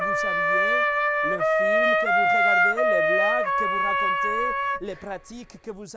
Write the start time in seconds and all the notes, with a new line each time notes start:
0.00 D5
1.39 D#5
2.05 F5
2.76 D#5
3.44 C#5